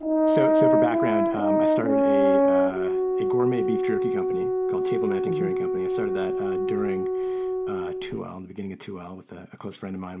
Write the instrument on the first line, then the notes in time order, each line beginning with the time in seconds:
horn
0.00 D#4
0.90 E4
1.36 D#4
1.81 C#4
2.72 F#4